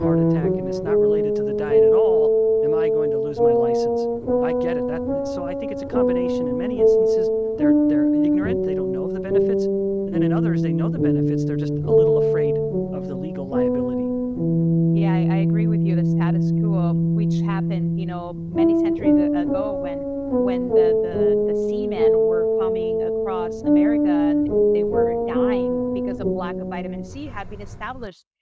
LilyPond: \new Staff \with { instrumentName = "tuba" } { \time 4/4 \tempo 4 = 71 e8 fis8 gis4 a2 | ais4 b4 cis'4 b4 | a4 d'4 fis4 g4 | e4 d4 a4 fis4 |
b4 e2.~ | e2 e'8 d'8 cis'4 | b8 a8 gis4 a2 | d'4 gis8 ais8 b4 fis4 | }